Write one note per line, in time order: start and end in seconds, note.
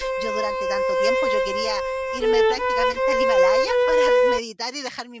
0.00 2.20 C5
2.20 2.56 A4
2.57 2.94 B4
2.95 3.66 C5
3.66 4.39 B4